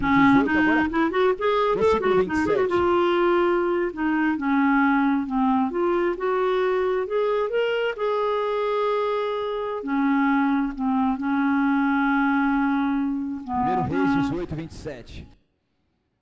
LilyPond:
\new Staff \with { instrumentName = "clarinet" } { \time 4/4 \tempo 4 = 134 cis'4 dis'4 e'8 fis'8 gis'4 | a'8 fis'8 dis'8 gis'16 fis'16 f'2~ | f'8. dis'4 cis'2 c'16~ | c'8. f'4 fis'2 gis'16~ |
gis'8. ais'4 gis'2~ gis'16~ | gis'2 cis'2 | c'4 cis'2.~ | cis'2 b4 cis'4 | }